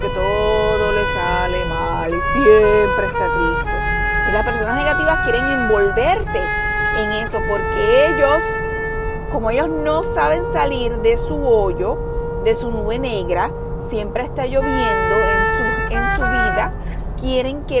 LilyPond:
\new Staff \with { instrumentName = "oboe" } { \time 4/4 \tempo 4 = 115 b'1 | cis''4 b'4 ais'4 gis'4~ | gis'4 fis'2. | gis'2 a'2~ |
a'2 ais'2~ | ais'1~ | ais'1 | a'2~ a'8 g'8 fis'4 | }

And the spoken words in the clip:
que todo le sale mal y siempre está triste. Y las personas negativas quieren envolverte en eso porque ellos, como ellos no saben salir de su hoyo, de su nube negra, siempre está lloviendo en su, en su vida, quieren que